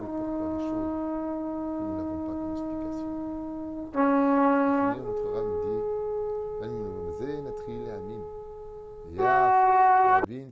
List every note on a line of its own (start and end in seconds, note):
0.00 3.93 D#4
3.93 4.97 C#4
4.97 9.18 G#4
9.18 10.23 F#4